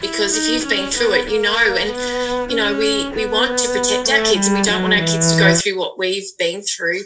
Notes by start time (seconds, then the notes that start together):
0.01 E4
0.31 D#4
0.63 C#4
0.95 B3
1.27 A#3
1.87 B3
2.49 C#4
3.16 B3
4.05 A3
4.34 G3
4.69 F#3
4.98 E3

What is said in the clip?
Because if you've been through it, you know, and you know, we we want to protect our kids, and we don't want our kids to go through what we've been through.